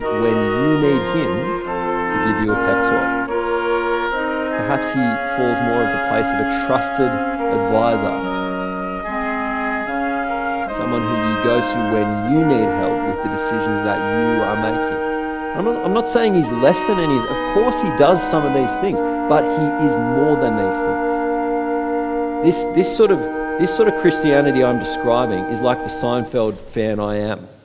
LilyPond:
<<
  \new Staff \with { instrumentName = "flute" } { \time 4/4 \tempo 4 = 73 dis''4 c''2 ais'4 | cis''4 dis''4 f''2~ | f''2 dis''2 | f''4 dis''4 f''2 |
g''2. fis''4 | ais''4 gis''4 fis''4 f''4~ | f''1 | g''1 | }
  \new Staff \with { instrumentName = "oboe" } { \time 4/4 ais'2 a'4 f'4 | ais'4. gis'2~ gis'8~ | gis'4 ais'2 gis'4~ | gis'8 ais'8 c''2 ais'4~ |
ais'1 | dis''2 b'4 ais'4~ | ais'1~ | ais'1 | }
  \new Staff \with { instrumentName = "clarinet" } { \time 4/4 fis'4 f'4. dis'8 cis'4 | f'4 dis'4 cis'2~ | cis'2. c'4 | cis'4 dis'2 d'4 |
dis'1 | fis'4 dis'2 d'4~ | d'1 | dis'1 | }
  \new Staff \with { instrumentName = "bassoon" } { \time 4/4 dis4 f4 f,4 ais,4 | ais4 c'4 cis'4 cis4 | cis'8 c'8 ais8 gis8 fis4 gis4 | cis4 gis2 ais4 |
dis1 | dis'4 b4 gis4 ais4~ | ais1 | dis1 | }
>>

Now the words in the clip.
when you need him to give you a pep talk. Perhaps he falls more of the place of a trusted advisor someone who you go to when you need help with the decisions that you are making. I'm not, I'm not saying he's less than any of Of course, he does some of these things, but he is more than these things. This, this, sort of, this sort of Christianity I'm describing is like the Seinfeld fan I am,